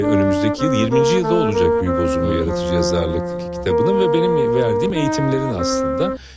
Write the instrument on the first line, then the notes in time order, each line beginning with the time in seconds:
bassoon
0.00 D4
0.57 C4
0.89 A#3
1.21 A3
1.52 A#3
1.84 C4
2.46 F3
3.67 A#3
4.93 D#4
5.56 C4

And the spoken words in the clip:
önümüzdeki yıl 20. yılda olacak Büyü Bozumu Yaratıcı Yazarlık kitabının ve benim verdiğim eğitimlerin aslında.